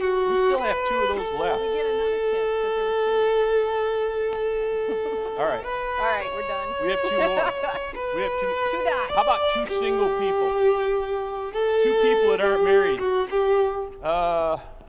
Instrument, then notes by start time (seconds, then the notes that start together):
violin
0.00 F#4
0.58 B4
1.17 A4
5.63 B4
6.20 C#5
7.95 B4
9.08 D5
9.68 G4
11.53 A4
12.40 G4
12.99 F#4
13.30 G4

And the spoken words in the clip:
We still have two of those left. We get another kiss because there were two. All right. All right, we're done. We have two more. We have two. Two dots. How about two single people? Two people that aren't married. Uh,